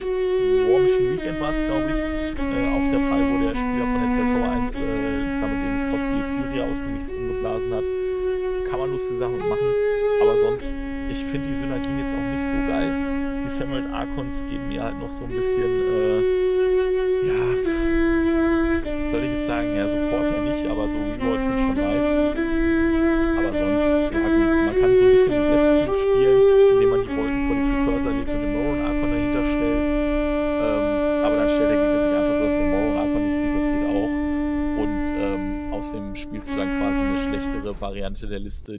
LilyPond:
\new Staff \with { instrumentName = "viola" } { \time 4/4 \tempo 4 = 51 fis'4 dis'4 cis'4 b4 | cis'2 fis'2 | gis'4 cis'2.~ | cis'4 fis'2 e'4 |
d'2 c'8 d'8 e'4 | d'8 e'8 fis'8 d'8 g'4 cis'4 | d'1~ | d'2. cis'4 | }